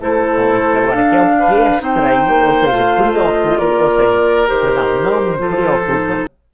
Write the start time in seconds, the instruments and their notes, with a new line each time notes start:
0.00 bassoon A3, clarinet E4, oboe A4, flute C5
0.91 clarinet D4, bassoon D4, flute F5
1.39 oboe B4
1.79 bassoon C4, clarinet D#4, oboe C5, flute G5
2.27 bassoon A#3
2.66 bassoon A3, clarinet F4, flute F5
3.13 flute D#5
3.57 bassoon A#3, oboe A#4, flute D5
4.47 bassoon D#3, clarinet G4, flute C5
5.37 bassoon F3, clarinet F4, oboe A4
5.86 clarinet D#4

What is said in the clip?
eh, com isso. Agora, que é, que é estranho, ou seja, preocu ou seja, perdão, não me preocupa,